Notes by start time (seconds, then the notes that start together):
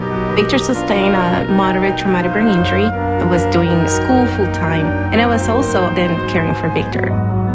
0.00 D#4 G4 A#4 D#5
0.72 D4 F4 F5
1.46 D#4 G5
2.19 G#3 C5 F5
2.91 A#3 D4 A#4
3.63 D#3 D#4 G5
4.40 D#4
4.76 D4
5.09 C4 C5
5.50 A#3
5.85 G#3
6.23 G#5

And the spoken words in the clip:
Victor sustained a moderate traumatic brain injury. I was doing school full time, and I was also then caring for Victor.